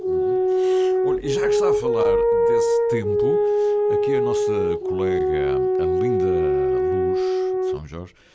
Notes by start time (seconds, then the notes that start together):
0.00 F#4
1.22 G#4
1.82 A#4
3.01 G#4
4.81 F#4